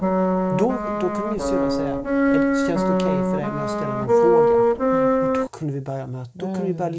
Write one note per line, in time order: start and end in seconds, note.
0.00 0.67 F#3
0.67 1.35 G#3
1.37 2.03 C#3
2.03 2.71 C#4
2.74 3.41 F#3
3.41 4.06 G#3
4.06 4.74 A#3
4.78 5.46 C4